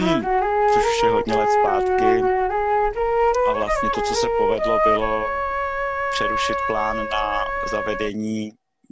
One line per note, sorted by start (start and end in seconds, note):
0.00 0.21 E4
0.21 0.41 F#4
0.41 0.82 G#4
0.82 1.24 A#4
1.27 1.67 G#4
1.67 2.49 F#4
2.49 2.91 G#4
2.95 3.33 A#4
3.33 3.53 B4
3.53 3.64 C#5
3.66 3.75 D#5
3.75 3.93 C#5
3.93 4.14 G#4
4.14 4.55 A#4
4.57 4.99 D#5
5.00 8.10 C#5